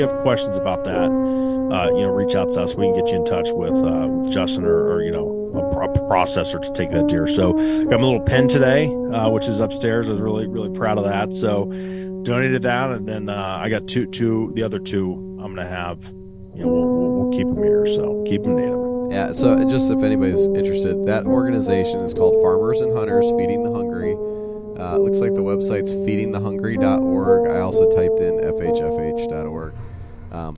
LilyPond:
\new Staff \with { instrumentName = "tuba" } { \time 4/4 \tempo 4 = 65 cis'4 c'4 b4 ais4 | c'4 gis4 cis'4. d'8 | dis'8 cis'8 b4 cis'4 fis4~ | fis1~ |
fis2 b4 gis4 | b4 c'4 g4 c'8 ais8 | a4 ais4 gis4 g4~ | g4 c'8 ais8 a4 ais4 | }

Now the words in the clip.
have questions about that, uh, you know, reach out to us. We can get you in touch with uh, with Justin or, or you know a, a processor to take that deer. So I got my little pen today, uh, which is upstairs. I was really really proud of that. So donated that, and then uh, I got two two the other two. I'm gonna have. You know, we'll we'll, keep them here. So keep them, them. Yeah, so just if anybody's interested, that organization is called Farmers and Hunters Feeding the Hungry. Uh, it looks like the website's feedingthehungry.org. I also typed in fhfh.org. Um,